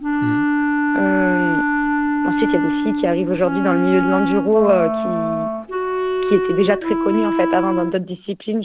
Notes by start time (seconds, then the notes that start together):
0.00 D4
3.41 C#4
4.50 A3
5.69 F#4
6.80 E4